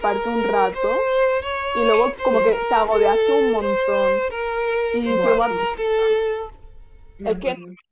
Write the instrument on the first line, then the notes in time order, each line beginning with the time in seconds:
violin
0.00 A#4
0.74 C5
1.42 C#5
2.18 C5
2.51 A#4
2.90 A4
3.60 C5
4.30 A#4
5.05 C5
5.40 A#4
5.77 A4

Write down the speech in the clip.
parque un rato y luego como Sí. que te agobiaste un montón y Buah, fuimos a sí. Me Es que- acuerdo.